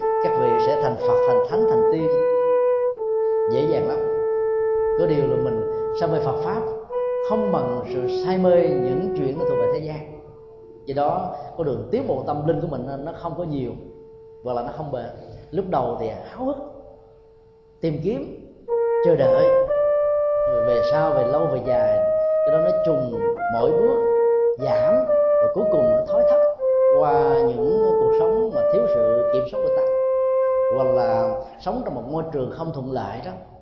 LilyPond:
\new Staff \with { instrumentName = "horn" } { \time 4/4 \tempo 4 = 61 a'4 b'8 a'8 b'4 a'4~ | a'2. b'4 | fis'4. b'8 a'2~ | a'1~ |
a'2. ais'8 c''8 | d''2 dis''4. ais'16 f''16 | ais'4 dis''8 d''8 dis''8 d''8 c''8 ais'8 | a'4 d''4 c''2 | }